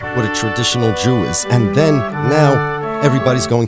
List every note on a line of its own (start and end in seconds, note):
0.00 0.72 D4
0.00 1.42 F#4
0.00 0.70 A4
0.00 1.75 D5
0.70 1.43 B3
0.70 1.76 B4
1.43 2.11 G3
1.43 2.12 G4
1.77 2.11 C#5
1.77 2.12 E5
2.11 2.81 D3
2.11 3.17 A4
2.11 2.81 D5
2.11 2.82 F#5
2.81 3.50 A3
2.81 3.50 C#5
2.81 3.50 E5
3.17 3.50 G4